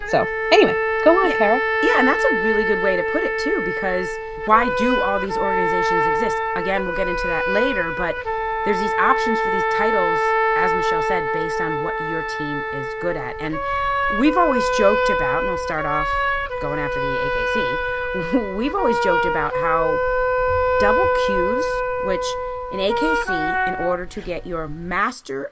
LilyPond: \new Staff \with { instrumentName = "oboe" } { \time 4/4 \tempo 4 = 80 a'1~ | a'2 b'4 a'4~ | a'4 b'2 a'4~ | a'1~ |
a'2 cis''4 b'4~ | b'4 cis''4 b'2~ | b'4 ais'4 b'2~ | b'2~ b'8 ais'8 fis'4 | }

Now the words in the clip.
So anyway, go on, Kara. Yeah, and that's a really good way to put it too, because why do all these organizations exist? Again, we'll get into that later, but there's these options for these titles, as Michelle said, based on what your team is good at. And we've always joked about, and I'll start off going after the AKC, we've always joked about how double Qs, which in AKC, in order to get your Master